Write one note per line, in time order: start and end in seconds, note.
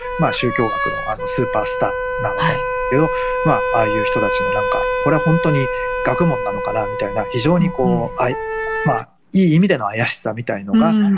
0.00 0.37 B4
0.37 1.14 C#5
1.18 8.29 B4
8.29 9.02 A4